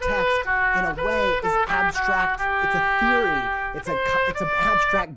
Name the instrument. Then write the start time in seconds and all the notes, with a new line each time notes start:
oboe
0.00 B4
0.45 F#4
0.97 B4
1.42 A4
1.68 G4
1.94 F#4
2.38 G4
3.85 C5
4.34 D5